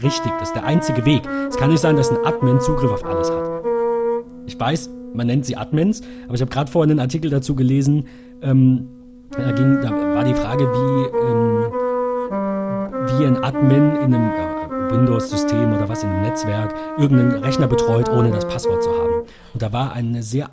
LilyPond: \new Staff \with { instrumentName = "bassoon" } { \time 4/4 \tempo 4 = 100 e'4 dis'4 cis'8 b8 ais4 | b4 e4 ais4 b4~ | b1~ | b2.~ b8 cis'8~ |
cis'8 d'4 b4 ais4 b8~ | b8 g4 c'4 d'4 dis'8~ | dis'8 c'4 d'4 dis'4.~ | dis'8 cis'8 c'8 ais8 a8 f8 ais4 | }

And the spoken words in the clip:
richtig. Das ist der einzige Weg. Es kann nicht sein, dass ein Admin Zugriff auf alles hat. Ich weiß, man nennt sie Admins, aber ich habe gerade vorhin einen Artikel dazu gelesen. Ähm, da, ging, da war die Frage, wie ähm, wie ein Admin in einem äh, Windows-System oder was in einem Netzwerk irgendeinen Rechner betreut, ohne das Passwort zu haben. Und da war eine sehr